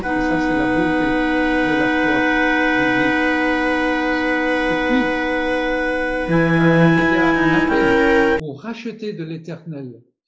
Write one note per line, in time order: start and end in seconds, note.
0.00 6.28 B3
0.00 6.29 D#4
0.00 7.69 B4
0.00 6.30 F#5
6.28 6.97 E3
6.28 8.39 E4
6.28 7.68 G#5
7.00 7.34 E4
7.34 7.68 D#4
7.68 8.38 C#4
7.68 8.40 A#4
7.68 8.38 G5